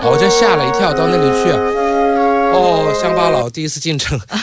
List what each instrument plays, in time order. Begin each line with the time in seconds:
0.00 bassoon A#3, horn A#4, viola C#5, flute F#5
0.87 bassoon C4, horn G#4, viola D#5
1.72 bassoon C#4, flute F5
2.16 viola C#5
2.57 bassoon G#3, viola C5, flute D#5
3.01 horn F#4